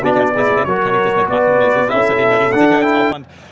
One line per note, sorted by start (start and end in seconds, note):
0.00 0.65 B3
0.00 0.33 D4
0.00 0.31 F#4
0.00 0.64 D5
0.33 0.67 E4
0.33 0.65 G#4
0.64 1.28 F#3
0.64 1.87 F#4
0.64 1.29 A#4
0.64 1.26 C#5
1.28 1.90 B3
1.28 1.91 B4
1.28 1.89 D5
1.87 2.54 C#4
1.87 2.50 E4
1.87 3.12 A4
1.87 2.52 E5
2.52 3.12 D4
2.52 2.82 D4
2.52 2.81 F#5
2.81 3.12 E4
2.81 3.12 G5